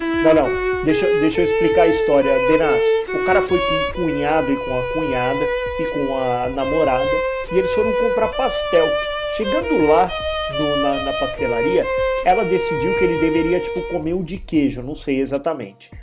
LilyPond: \new Staff \with { instrumentName = "violin" } { \time 4/4 \tempo 4 = 137 e'4 fis'4 gis'4 a'4~ | a'4 b'4 a'4 fis'4 | cis''4 b'2.~ | b'2. c''4~ |
c''4 b'2 d''4~ | d''4. c''8 ais'4 dis''4 | d''4 dis''4 ais'4 c''4 | ais'1 | }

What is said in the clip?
Não, não. Deixa, deixa eu explicar a história. Denas, o cara foi com o cunhado e com a cunhada e com a namorada e eles foram comprar pastel. Chegando lá no- na, na pastelaria, ela decidiu que ele deveria, tipo, comer o de queijo, não sei exatamente.